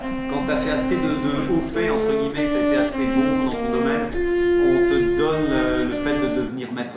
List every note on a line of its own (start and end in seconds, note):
0.01 1.74 C4
1.74 2.33 A3
2.36 2.91 D4
2.91 3.50 C4
3.52 4.10 A#3
4.13 5.30 F4
5.30 5.89 D#4
5.90 6.49 D4